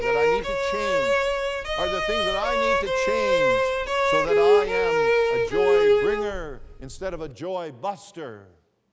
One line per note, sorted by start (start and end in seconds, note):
0.00 0.41 A#4
0.43 1.64 C#5
1.64 2.43 D#5
2.43 2.84 C#5
2.85 3.86 C5
3.86 4.27 C#5
4.27 4.67 G#4
4.67 5.48 A#4
5.50 6.31 G#4